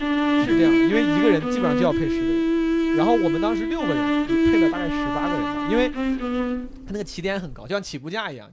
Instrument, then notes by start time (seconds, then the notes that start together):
viola
0.00 D4
0.48 E4
0.91 D4
1.42 B3
1.89 E4
3.79 D4
4.29 E4
4.73 D4
5.94 C4
6.19 B3